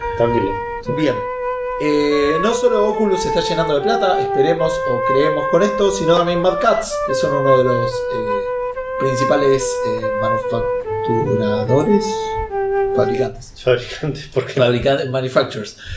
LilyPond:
\new Staff \with { instrumentName = "flute" } { \time 4/4 \tempo 4 = 144 ais'2 b'2~ | b'4 cis''4 b'4 a'4~ | a'4 g'2 c''4~ | c''2 b'4 c''8 d''8 |
e''8 d''8 c''2 b'4~ | b'4 c''2 b'4 | c''4 b'4 a'4 b'4 | a'2 g'2 | }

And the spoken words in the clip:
Tranquilo. Bien. Eh, no solo Oculus se está llenando de plata, esperemos o creemos con esto, sino también Mad Cats, que son uno de los eh, principales eh, manufacturadores, fabricantes. Fabricantes, porque Fabricantes, manufacturers.